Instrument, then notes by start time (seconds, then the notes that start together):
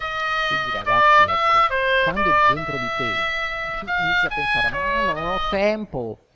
oboe
0.00 D#5
0.85 D5
1.27 E5
1.70 C5
2.15 D5
2.55 E5
3.86 F5
4.30 G#5
4.72 C#5
5.15 D#5